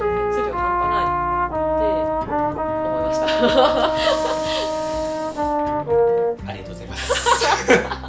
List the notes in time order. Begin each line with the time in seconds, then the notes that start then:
0.00 G#4
0.52 F4
1.50 D#4
2.29 D4
2.57 D#4
5.35 D4
5.85 A#3